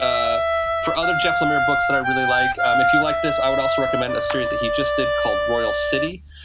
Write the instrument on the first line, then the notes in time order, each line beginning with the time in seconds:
clarinet
0.00 E5
1.01 F5
2.02 G5
2.57 F5
3.04 E5
4.06 D5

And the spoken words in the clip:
Uh, for other Jeff Lemire books that I really like, um, if you like this, I would also recommend a series that he just did called Royal City,